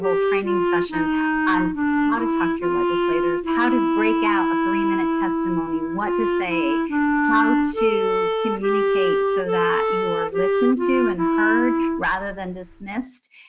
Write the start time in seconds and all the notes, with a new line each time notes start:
0.00 G4
0.43 F4
0.89 D#4
1.74 D4
2.15 E4
2.59 F4
3.43 E4
6.02 F4
6.46 E4
6.88 D4
7.73 A4
8.60 G4
9.44 A4
10.31 G4
10.76 F4
11.15 E4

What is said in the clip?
whole training session on how to talk to your legislators, how to break out a three minute testimony, what to say, how to communicate so that you are listened to and heard rather than dismissed.